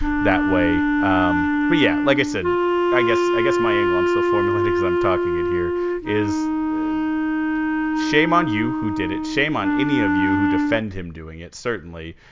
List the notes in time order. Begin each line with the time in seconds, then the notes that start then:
0.01 D4
2.40 F4
6.01 D#4
9.59 D4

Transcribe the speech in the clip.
that way. Um, but yeah, like I said, I guess I guess my angle I'm still formulating because I'm talking it here is. Uh, shame on you who did it. Shame on any of you who defend him doing it, certainly.